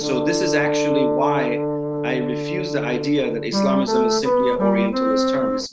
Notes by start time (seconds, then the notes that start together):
0.00 D3
3.51 G3
3.85 A3
4.23 B3
4.58 G3
4.91 C4